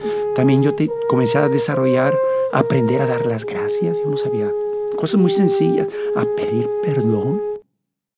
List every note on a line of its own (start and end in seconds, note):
0.00 0.83 G#4
0.86 1.69 A#4
1.69 2.50 C5
2.50 3.35 A#4
3.39 5.07 G#4
5.07 5.89 G4
5.89 7.58 G#4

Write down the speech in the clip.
También yo te- comencé a desarrollar aprender a dar las gracias. Yo no sabía. Cosas muy sencillas. A pedir perdón.